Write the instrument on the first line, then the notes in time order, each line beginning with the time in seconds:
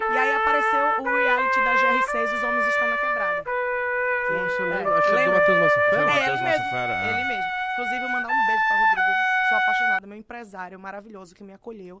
trumpet
0.00 A4
1.04 B4
1.37 C5
2.07 D5
3.46 B4
4.83 D5
6.20 F#5
8.27 A5
8.96 F#5